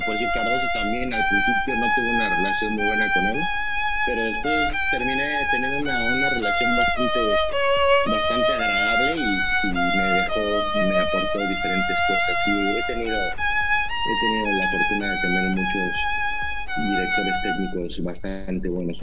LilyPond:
\new Staff \with { instrumentName = "violin" } { \time 4/4 \tempo 4 = 108 f''2 g''4 gis''4~ | gis''4 g''4 gis''2 | f''8 g''8 gis''4. fis''4 f''8~ | f''8 dis''4 cis''4 dis''4 f''8~ |
f''8 fis''4 f''4 dis''4.~ | dis''8 f''2. fis''8 | gis''4 ais''4 gis''4 fis''4 | gis''2 fis''2 | }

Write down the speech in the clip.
puedo decir, Cardoso también al principio no tuve una relación muy buena con él, pero después terminé teniendo una, una relación bastante bastante agradable y, me dejó, me aportó diferentes cosas. Y he tenido, he tenido la fortuna de tener muchos directores técnicos bastante buenos.